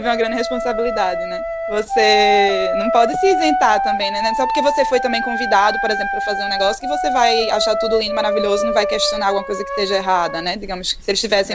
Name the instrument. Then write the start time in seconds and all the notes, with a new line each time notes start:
flute
0.00 E5
1.87 G5
2.48 E5
3.07 F#5
3.68 G5
4.00 A5
4.92 G5
6.80 F#5
7.39 E5
8.05 D5
9.26 C#5